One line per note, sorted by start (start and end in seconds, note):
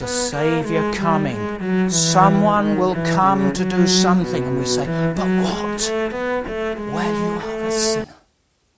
0.01 0.32 B3
0.32 0.64 A#3
0.64 0.96 G#3
0.97 1.30 G3
1.30 1.60 G#3
1.60 1.91 F#3
1.91 2.55 E3
2.56 2.89 D#3
2.94 3.22 E3
3.22 3.55 C#3
3.55 4.19 F#3
4.20 4.84 B2
4.85 5.15 E3
5.15 5.48 F#3
5.50 5.79 G#3
5.79 6.11 A3
6.11 6.43 B3
6.47 6.76 A3
6.76 7.41 G#3
7.41 8.04 A3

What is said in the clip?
a savior coming. Someone will come to do something and we say, "But what?" Well, you are a sinner.